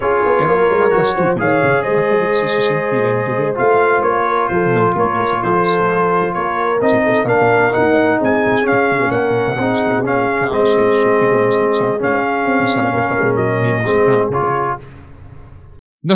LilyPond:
<<
  \new Staff \with { instrumentName = "trumpet" } { \time 4/4 \tempo 4 = 130 cis''2. f''4 | dis''2.~ dis''8. f''16~ | f''8. cis''4 c''4 cis''4 c''16~ | c''4.~ c''16 cis''4 dis''4 f''16~ |
f''8. fis''4 gis''4 f''4 fis''16~ | fis''4.~ fis''16 f''4 dis''4~ dis''16~ | dis''2 f''2~ | f''4 dis''2 cis''4 | }
  \new Staff \with { instrumentName = "horn" } { \time 4/4 gis'4 ais'4. c''8 cis''4 | c''1~ | c''4~ c''16 ais'8 a'4 ais'4 a'16~ | a'4.~ a'16 ais'4. a'8 ais'16~ |
ais'4.~ ais'16 gis'2 ais'16~ | ais'8. gis'2.~ gis'16~ | gis'1 | ais'2 gis'2 | }
  \new Staff \with { instrumentName = "trombone" } { \time 4/4 f'2 fis'4 gis'4~ | gis'2.~ gis'8. f'16~ | f'1~ | f'2~ f'8. dis'4 d'16~ |
d'8. dis'2 cis'4~ cis'16~ | cis'8. dis'4 cis'4 c'4~ c'16~ | c'2 cis'2~ | cis'2 c'4 f'4 | }
  \new Staff \with { instrumentName = "tuba" } { \time 4/4 cis'8 b8 ais8 gis8 fis8 f8 dis8 cis8 | gis2.~ gis8. a16~ | a8. ais4 f4 ais4 f16~ | f4.~ f16 ais4 c'4 ais16~ |
ais8. dis'4 c'4 cis'4 ais16~ | ais8. c'4 cis'4 gis4~ gis16~ | gis2 cis'4 c'4 | ais8 gis8 fis4 gis4 cis4 | }
>>